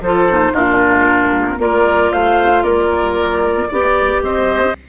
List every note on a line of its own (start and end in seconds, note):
0.00 0.53 F3
0.00 0.29 F4
0.00 0.53 A4
0.00 0.55 C5
0.29 0.53 D#4
0.53 1.58 A#2
0.53 1.58 D4
0.53 1.58 F4
0.53 1.60 A#4
1.58 2.11 A#3
1.58 3.69 F4
1.58 2.12 A#4
1.58 2.12 D5
2.12 2.64 A3
2.12 2.63 C5
2.12 2.63 F5
2.63 3.69 A#3
2.63 3.68 A#4
2.63 4.21 D5
3.68 4.22 B3
3.68 4.74 G4
3.68 4.21 D5
4.22 4.74 C4
4.22 4.74 C5
4.22 4.74 D#5